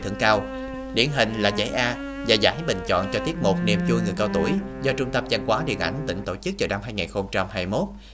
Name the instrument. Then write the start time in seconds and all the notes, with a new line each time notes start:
cello
0.00 C4
1.05 A#3
1.27 G#3
1.65 C#4
2.50 A#3
2.93 C4
3.34 F3
4.16 G3
4.59 C3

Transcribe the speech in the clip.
thưởng cao. Điển hình là giải A và giải bình chọn cho tiết mục Niềm vui người cao tuổi do Trung tâm Văn hóa Điện ảnh tỉnh tổ chức vào năm 2021